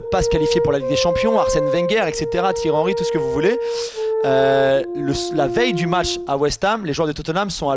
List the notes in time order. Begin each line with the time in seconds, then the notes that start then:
0.00 A#4
0.79 C5
1.98 A#4
3.93 A4
4.74 F4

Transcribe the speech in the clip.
pas se qualifier pour la Ligue des Champions? Arsène Wenger, etc. Thierry Henry, tout ce que vous voulez. Euh, le, la veille du match à West Ham, les joueurs de Tottenham sont à